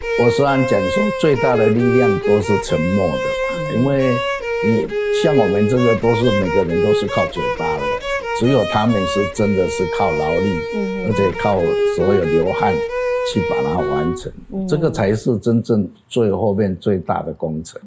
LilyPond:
\new Staff \with { instrumentName = "violin" } { \time 4/4 \tempo 4 = 135 ais'4 c''2 ais'8 gis'8 | g'4 gis'8 ais'8 c''2~ | c''4 cis''4 ais'4 gis'4~ | gis'4 cis''8 ais'8 c''8 ais'8 gis'4 |
cis''8 b'8 ais'8 b'8 cis''8 ais'8 dis''4 | cis''4 ais'2.~ | ais'4 b'8 ais'8 gis'4 fis'8 gis'8 | ais'4 b'4 ais'4 fis'4 | }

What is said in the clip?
我虽然讲说最大的力量都是沉默的嘛，嗯因为你像我们这个都是每个人都是靠嘴巴的，对，只有他们是真的是靠劳力，嗯而且靠所有流汗去把它完成，嗯。这个才是真正最后面最大的工程。